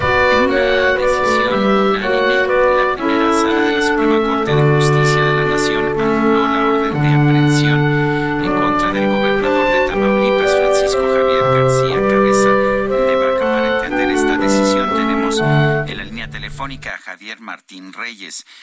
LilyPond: <<
  \new Staff \with { instrumentName = "oboe" } { \time 4/4 \tempo 4 = 121 d''4 fis''4 d''4 e''4 | fis''4 d''4 e''4 fis''4 | e''4 d''2. | e''2 fis''2~ |
fis''4 d''4 g''4 a''4 | g''2 e''2 | d''2 e''4 fis''4 | g''8 fis''8 e''2 fis''4 | }
  \new Staff \with { instrumentName = "horn" } { \time 4/4 b'4 cis''4 b'2 | cis''4 b'4 a'2~ | a'1~ | a'1~ |
a'2 b'4 c''4 | b'4 d''4 c''2 | b'2 c''2 | fis'4 b'4 a'2 | }
  \new Staff \with { instrumentName = "clarinet" } { \time 4/4 fis'2. g'4 | fis'2 e'4. d'8~ | d'8 cis'8 fis'2. | cis'2 d'2~ |
d'2~ d'8 g'4 fis'8 | g'1~ | g'2. a'4 | d'2 cis'4 a4 | }
  \new Staff \with { instrumentName = "double bass" } { \time 4/4 b4 ais4 b8 a8 g4 | ais4 b4 cis'4 d'4 | a4 d2 d'4 | a2 d2~ |
d4 fis4 g4 d'4 | g4 b4 c'4 c4 | g2 c'4 a4 | b8 a8 g4 a4 d4 | }
>>